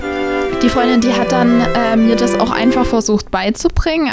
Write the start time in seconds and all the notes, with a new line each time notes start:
0.00 B3 D4 G4 F5
0.48 C4 E4 E5
0.73 F4 A4
0.98 G3 G4 B4 D5
1.26 F3
1.46 E3 C5 E5
1.76 C3
1.96 G3 B4 D5
2.02 F4
2.50 C3 E4 G4 C5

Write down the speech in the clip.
die Freundin, die hat dann äh, mir das auch einfach versucht beizubringen.